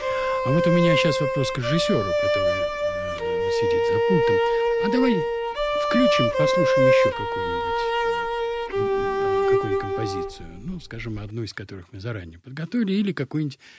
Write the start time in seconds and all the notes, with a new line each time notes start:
0.00 C5
1.62 D5
3.18 A#4
5.55 D5
6.33 C5
7.11 A#4
8.71 G4